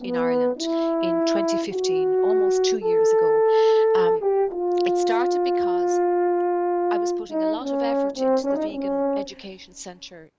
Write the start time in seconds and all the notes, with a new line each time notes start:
0.00 B3
0.56 E4
1.70 F#4
2.81 A4
4.21 G4
4.50 F4
7.29 D#4
7.58 C#4
8.14 C4
8.42 C#4
8.54 D#4
8.71 C#4